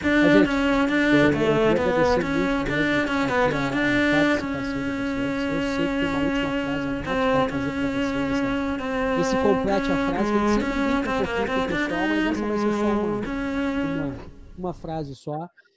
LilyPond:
\new Staff \with { instrumentName = "cello" } { \time 4/4 \tempo 4 = 136 d'4 cis'4 d'4 a4 | b4 cis'4 d'4 cis'8 b8 | cis'8 d'4. cis'2~ | cis'1 |
c'4 cis'2. | c'2 cis'4 gis4 | cis'4 c'8 ais8 c'8 d'8 dis'4 | gis2 cis'2 | }